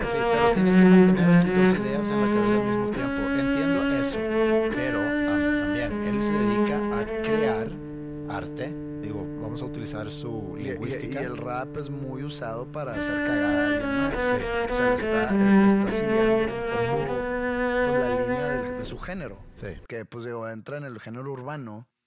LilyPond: \new Staff \with { instrumentName = "cello" } { \time 4/4 \tempo 4 = 102 ais4 fis4 f8 fis8 gis4~ | gis4 cis'2 a4 | d'2 gis2 | a4 d2.~ |
d1~ | d2 d'4. cis'8 | b8 ais8 b8 a8 g4 a4 | ais4 b2. | }